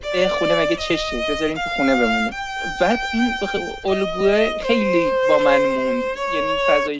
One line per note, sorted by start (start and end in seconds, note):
0.03 0.77 D5
0.77 1.54 D#5
1.55 2.31 F5
2.31 3.85 G5
3.87 4.62 D#5
4.62 6.15 C5
6.15 6.88 C#5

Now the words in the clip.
اه خونه مگه چشه؟ بذاریم تو خونه بمونه. بعد این الگوه خیلی با من موند. یعنی فضای